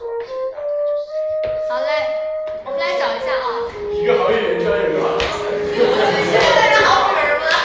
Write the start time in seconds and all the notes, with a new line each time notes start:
0.00 A#4
0.27 C5
0.55 D5
1.06 D#5
2.65 C#5
3.18 C5
3.44 A#4
3.72 G#4
4.23 A#4
5.30 G#4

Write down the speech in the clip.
好，谢谢大家，就是这样。好嘞，我们来找一下啊。一个好演员就要有个好儿子现在是好女儿吗？